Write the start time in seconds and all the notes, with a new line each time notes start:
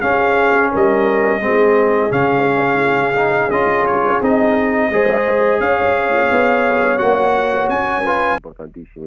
0.00 C#4 G#4 F5
0.71 G3 A#4 D#5
1.40 G#3 C4 G#4
2.09 C#3 C#4 F5
3.15 D#4
3.50 C#4 F4 D#5
3.86 C#5
4.21 C4 D#4 D#5
4.89 G#3 G#4 C5
5.60 C#4 C#5 F5
6.31 B3
6.97 A#3 F#4 F#5
7.68 C#4 G#5
8.05 F4 B4